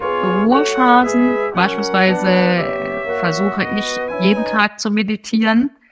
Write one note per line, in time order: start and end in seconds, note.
0.00 0.49 B3
0.00 0.48 F4
0.00 0.49 G#4
0.00 0.51 C#5
0.49 1.00 A3
0.49 1.02 F#4
0.49 1.00 C#5
0.49 1.02 F#5
1.00 1.51 G#3
1.00 1.53 G#4
1.00 1.52 B4
1.00 1.53 E5
1.53 2.05 F#3
1.53 2.04 C#4
1.53 2.06 A#4
1.53 2.57 F#5
2.05 3.04 B3
2.05 2.55 D4
2.05 2.54 B4
2.54 3.07 G4
2.54 3.57 C#5
2.54 3.58 E5
3.04 3.56 A#3
3.04 4.10 F#4
3.58 4.10 B3
3.58 4.62 B4
3.58 4.08 D#5
4.08 4.61 C#4
4.08 4.35 E4
4.08 4.59 G#5
4.35 4.60 D#4